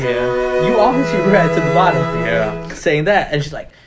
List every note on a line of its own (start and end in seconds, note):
0.00 0.90 B3
0.00 0.91 F#4
0.00 2.69 B4
0.00 0.91 D#5
0.90 2.69 E3
0.90 2.70 G#4
0.90 2.70 E5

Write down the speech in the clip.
yeah, You obviously read to the bottom yeah. saying that, and she's like,